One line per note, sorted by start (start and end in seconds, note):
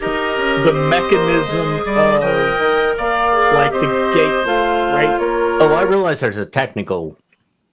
0.00 0.37 D#4
0.00 1.46 G4
0.00 0.73 A#4
0.00 2.20 D#5
0.37 0.73 C#4
0.73 1.10 C4
0.73 1.84 C5
1.11 1.46 A#3
1.46 1.83 G#3
1.46 2.22 G#4
1.85 2.21 G3
1.85 2.19 D5
2.19 2.58 F3
2.19 3.32 A#4
2.19 2.93 D#5
2.19 2.94 G5
2.58 2.95 D#3
2.97 3.71 A#3
2.97 3.71 D5
2.97 3.71 F5
3.32 3.69 G#4
3.69 4.44 C4
3.69 4.43 G4
3.69 5.20 C5
3.69 4.45 D#5
4.44 5.18 A3
4.44 5.91 F4
4.44 5.18 F5
5.18 5.91 A#3
5.18 5.91 A#4
5.18 5.91 C#5